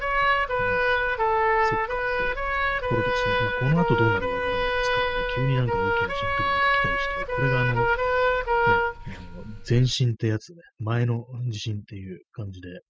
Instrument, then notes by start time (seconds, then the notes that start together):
oboe
0.00 C#5
0.49 B4
1.18 A4
1.88 B4
2.35 C#5
2.81 B4
3.76 A#4
4.20 B4
5.67 A#4
6.08 C#5
7.28 B4
7.75 A#4
7.97 B4
8.46 A#4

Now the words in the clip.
ね、まあ、そっかっていうところですね。まあこの後どうなるかわからないですからね、急になんか大きな地震とかまた来たりして、これがあの、ね、あの、前震ってやつね、前の地震っていう感じで、